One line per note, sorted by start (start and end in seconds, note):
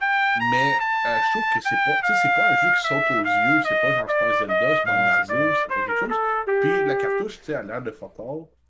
0.00 0.40 G5
0.40 0.80 A#5
0.80 1.61 A5
1.64 2.02 G5
2.02 2.83 F5
2.83 3.24 E5
3.24 3.64 F5
3.64 4.04 D#5
4.07 4.47 D5
4.48 4.85 D#5
4.85 5.26 F5
5.28 5.69 D5
5.69 5.88 C5
5.88 6.08 A#4
6.09 6.47 A4
6.47 7.28 G4